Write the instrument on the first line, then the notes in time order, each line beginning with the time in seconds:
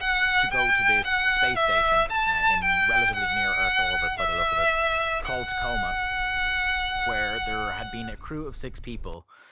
violin
0.00 F#5
0.50 G5
1.04 F#5
1.55 E5
2.09 A5
2.61 G5
3.13 F#5
4.17 E5
5.24 F#5